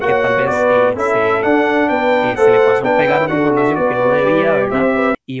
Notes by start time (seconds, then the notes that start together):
0.00 A#3 F#4 C#5 F#5
0.46 B3 B4 D5
0.94 C#4 E4 A4 E5
1.42 D4 F#5
1.88 B3 B4 G5
2.35 A3 A4 C5 F#5
2.82 B3 D4 B4 G5
3.05 C#4 E4
3.27 D4 F#4 F#5
3.34 A4
3.55 E5
3.75 B3 B4 D5
4.22 G3 G4
4.70 C4 C5 E5
4.95 B4